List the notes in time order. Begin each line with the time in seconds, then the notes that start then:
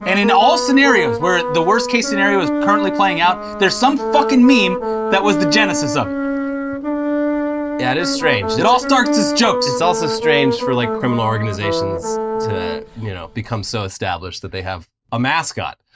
0.01 G#3
0.21 A#3
0.39 B3
0.83 A#3
1.19 B3
2.02 C#4
2.41 D4
3.22 G#3
3.96 A3
4.41 B3
4.79 A3
5.20 D4
6.00 C#4
6.82 D4
7.97 C#4
8.19 B3
8.40 A3
8.59 B3
8.80 C#4
9.02 D4
9.41 B3
9.81 A3
10.20 A#3
10.58 B3
10.81 A3
10.99 G#3
11.60 E3
12.01 A3